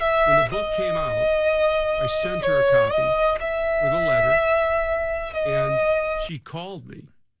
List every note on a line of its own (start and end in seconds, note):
0.00 0.48 E5
0.51 2.42 D#5
2.42 2.90 C#5
2.90 3.39 D#5
3.40 5.33 E5
5.33 6.29 D#5